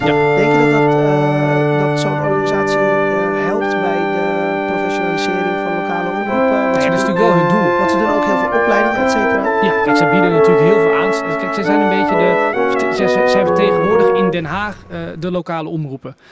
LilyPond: <<
  \new Staff \with { instrumentName = "trumpet" } { \time 4/4 \tempo 4 = 134 f''2 fis''2~ | fis''4 d''2. | g''1~ | g''1 |
a''2. g''4~ | g''4 a''4 f''4 e''4~ | e''2 fis''4 e''4 | fis''8 e''8 dis''4 cis''2 | }
  \new Staff \with { instrumentName = "horn" } { \time 4/4 a'1~ | a'4 b'2.~ | b'1~ | b'2 c''2~ |
c''2 d''2 | c''8 ais'8 a'2.~ | a'2. b'4 | fis'2 gis'4 fis'4 | }
  \new Staff \with { instrumentName = "trombone" } { \time 4/4 d'1~ | d'1~ | d'1~ | d'2 e'2 |
f'1 | e'2 d'4 cis'4~ | cis'2 d'2 | cis'4 b2 ais4 | }
  \new Staff \with { instrumentName = "tuba" } { \time 4/4 d1~ | d4 g2.~ | g1~ | g2 c'2 |
f4 f'8 e'8 d'8 c'8 ais4 | c'4 cis'4 d'4 a4~ | a2 d'4 gis4 | ais4 b4 f4 fis4 | }
>>